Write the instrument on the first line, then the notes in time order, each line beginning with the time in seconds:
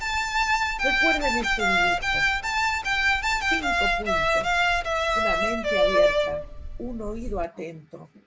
violin
0.00 A5
0.78 G5
1.21 A5
1.43 G5
1.59 F5
2.02 G5
2.42 A5
2.84 G5
3.22 A5
3.41 G5
3.62 F5
4.06 E5
4.43 F5
4.84 E5
5.63 D5